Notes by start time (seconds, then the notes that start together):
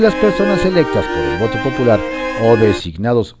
0.00 C4 D#4 C5 G#5
0.34 D4 F4
0.69 D#4 G4 A#4 G5
1.05 D4 F4
1.38 C4 D#4 C5
1.76 A#3
2.10 C4 G#5
2.44 D4 F4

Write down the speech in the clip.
las personas electas por el voto popular o designados